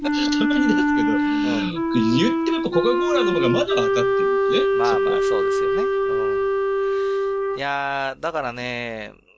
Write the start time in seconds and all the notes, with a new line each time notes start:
0.00 D4
1.72 E4
2.70 F4
3.66 G4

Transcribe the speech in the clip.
たまに出すけど、うん。言ってもやっぱコカ・コーラの方がまだ分かってるよね。まあまあ、そうですよね。うん。いやー、だからね、